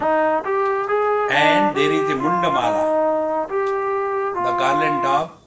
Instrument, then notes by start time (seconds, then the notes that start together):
trombone
0.00 D#4
0.45 G4
0.87 G#4
1.32 D4
1.74 G4
2.18 F4
2.61 D#4
3.49 G4
4.34 F4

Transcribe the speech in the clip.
And there is a mundamala, the garland of